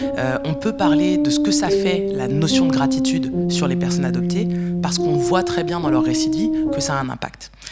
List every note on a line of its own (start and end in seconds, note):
0.00 0.80 C#4
0.80 1.63 D4
1.66 2.49 G3
2.49 3.32 C4
3.32 4.97 F3
4.97 5.80 F4
5.82 6.65 D#4
6.66 7.04 C#4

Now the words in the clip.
Euh, on peut parler de ce que ça fait la notion de gratitude sur les personnes adoptées parce qu'on voit très bien dans leur récit de vie que ça a un impact.